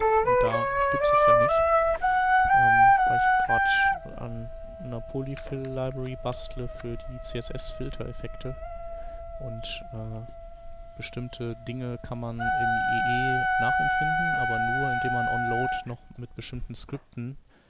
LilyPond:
\new Staff \with { instrumentName = "flute" } { \time 4/4 \tempo 4 = 121 a'8 b'8 cis''4 d''4 e''4 | fis''4 g''4 fis''4 g''4 | e''1~ | e''1~ |
e''1~ | e''1~ | e''4 fis''2.~ | fis''1 | }